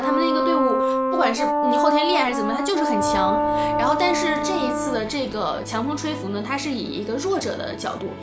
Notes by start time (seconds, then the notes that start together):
0.00 C4
1.36 D4
2.29 C#4
2.73 D4